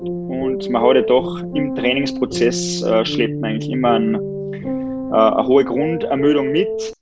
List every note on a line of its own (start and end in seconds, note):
0.00 0.38 F3
0.40 0.78 G3
0.78 1.16 A3
1.18 1.52 F3
1.52 2.29 C4
2.31 3.05 F3
3.05 3.82 D3
3.84 4.61 G3
4.63 5.75 C4
5.75 6.14 A#3
6.16 6.93 A3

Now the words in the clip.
Und man hat ja doch im Trainingsprozess äh, schleppt man eigentlich immer ein, äh, eine hohe Grundermüdung mit.